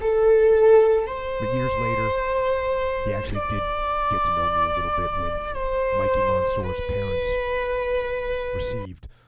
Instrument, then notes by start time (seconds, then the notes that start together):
viola
0.00 A4
1.07 C5
3.34 D5
5.54 C5
6.63 B4